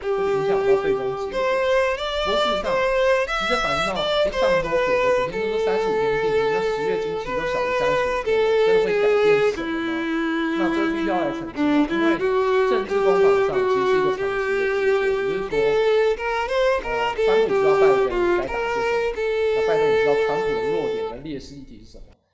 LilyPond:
\new Staff \with { instrumentName = "violin" } { \time 4/4 \tempo 4 = 91 g'2 c''4 d''4 | c''4 e''4 d''8 c''8 b'4 | a'2. b'4~ | b'8 a'4 gis'4 e'4.~ |
e'4. d'8 e'8 fis'4 g'8~ | g'8 fis'4 g'2 a'8~ | a'8 ais'8 c''8 ais'8 a'8 g'4 f'8 | ais'4 a'2. | }